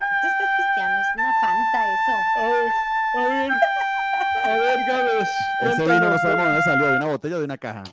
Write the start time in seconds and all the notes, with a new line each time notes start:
0.00 G5
1.17 A5
3.48 G5
5.87 F5